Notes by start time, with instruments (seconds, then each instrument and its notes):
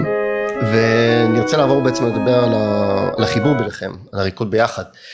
0.00 tuba G#3, trombone G#4, horn C5, trumpet D#5
0.52 tuba C#4, horn C#5, trumpet E5
1.06 tuba D#4, trombone F#4, horn B4, trumpet F#5
1.56 trombone E4, tuba E4, trumpet G#5
1.86 horn C#5
2.10 tuba C4, trombone D#4, horn D#5
2.63 tuba C#4, trombone E4, horn C#5
2.90 tuba B3
3.15 tuba A#3, trombone F#4, trumpet F#5
3.43 trombone E4